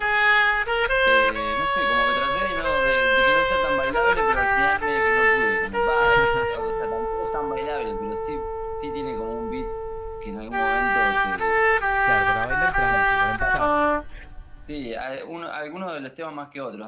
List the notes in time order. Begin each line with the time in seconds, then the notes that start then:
0.00 G#4
0.66 A#4
0.88 C5
1.34 C#5
2.63 C5
3.93 A#4
4.16 A4
4.35 G4
4.80 A4
5.73 A#4
6.57 A4
10.50 G4
11.39 A4
11.80 G4
12.49 F#4
12.72 G4
13.38 F#4
13.58 D4